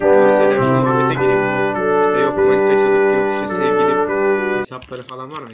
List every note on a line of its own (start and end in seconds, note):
0.00 0.59 G3
0.00 0.55 B3
0.00 0.57 D4
0.00 0.84 G4
0.55 1.17 C3
0.55 1.14 C4
0.55 0.86 E4
0.84 1.15 F#4
0.84 1.13 A4
1.16 1.75 G3
1.16 4.65 D4
1.16 1.74 G4
1.16 1.74 B4
1.74 2.33 F#3
1.74 2.32 A4
2.32 3.49 G3
2.32 3.49 G4
2.32 3.48 B4
3.48 4.07 F#3
3.48 4.07 A4
3.48 4.10 A4
4.07 4.65 G3
4.07 4.36 G4
4.07 4.65 B4
4.36 4.65 F#4